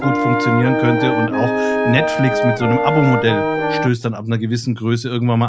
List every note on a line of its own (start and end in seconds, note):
0.00 0.64 D4
0.00 0.64 F4
0.00 1.31 A#4
0.00 0.63 F5
0.63 0.96 D#4
0.63 1.28 D#4
0.63 1.28 G5
0.97 1.30 D4
1.28 1.94 C4
1.28 2.60 D#4
1.28 1.94 G#4
1.28 1.95 G#5
1.94 2.26 A#3
1.94 2.60 D#5
1.94 2.59 G5
2.26 2.58 G#3
2.59 3.26 A#3
2.59 3.25 D4
2.59 3.88 A#4
2.59 3.24 F5
3.25 3.88 D#3
3.25 3.58 D#4
3.25 3.88 G5
3.58 3.88 D4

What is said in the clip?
gut funktionieren könnte. Und auch Netflix mit so einem Abo-Modell stößt dann ab einer gewissen Größe irgendwann mal